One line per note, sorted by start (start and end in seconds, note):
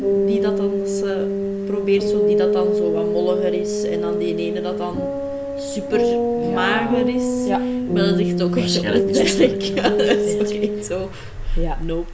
0.00 1.97 G3
1.98 4.93 G#3
4.94 5.91 C#4
5.91 6.89 A#3
6.89 7.87 B3
7.88 8.86 F3
8.90 9.84 G3
9.84 10.82 G#3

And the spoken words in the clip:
die dat dan dat ze probeert, zo, die dat dan zo wat molliger is en dan die ene dat dan super Ja. mager is. Ja. Maar zegt het ook echt Waarschijnlijk niet zo opmerkelijk. sterk, Ja, dat is ook echt zo, Ja. nope,